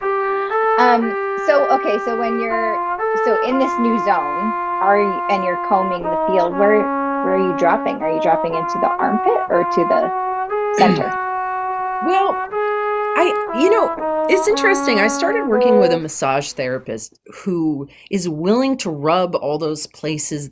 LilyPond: \new Staff \with { instrumentName = "trombone" } { \time 4/4 \tempo 4 = 120 g'4 a'4 g'2~ | g'4 f'4 a'4 f'4~ | f'1 | dis'4 cis'2. |
dis'4 f'4 fis'4 f'4 | fis'4 gis'4 fis'2~ | fis'4 gis'2 e'4 | dis'4 cis'2 b4 | }